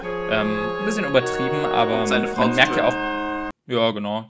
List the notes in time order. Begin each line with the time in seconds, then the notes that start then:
0.00 F3 G#4 C#5 G#5
1.17 D#3 F#4 F#5
2.34 G#3 D#4 C5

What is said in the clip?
Ähm, ein bisschen übertrieben, aber man, man merkt ja auch. Ne? Ja, genau.